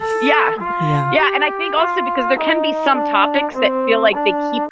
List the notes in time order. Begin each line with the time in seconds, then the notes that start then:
0.00 A4
0.59 F4
1.18 G4
1.78 F4
2.36 D#4
2.93 D4
3.52 C4
4.13 D4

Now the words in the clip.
Yeah. Yeah. Yeah. And I think also because there can be some topics that feel like they keep